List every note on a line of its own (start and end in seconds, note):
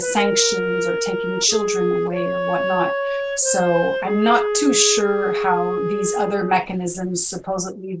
0.00 0.15 B4
0.15 1.46 A#4
1.48 2.11 G#4
2.11 3.41 C#5
3.41 4.04 C5
4.04 6.65 G#4